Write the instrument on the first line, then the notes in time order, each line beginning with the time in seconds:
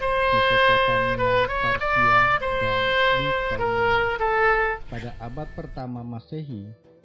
oboe
0.00 C5
1.18 B4
1.48 C#5
1.80 D5
2.41 C5
3.58 A#4
4.19 A4